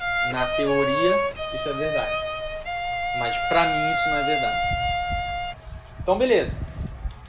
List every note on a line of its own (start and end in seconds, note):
0.00 0.33 F5
0.36 0.66 D#5
0.66 1.31 C#5
1.36 2.64 D#5
2.64 5.54 F5